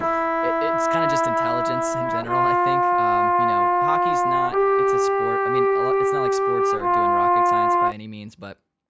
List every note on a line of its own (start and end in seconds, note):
0.00 2.25 E4
2.26 4.52 F4
4.52 6.78 G4
6.79 7.92 F4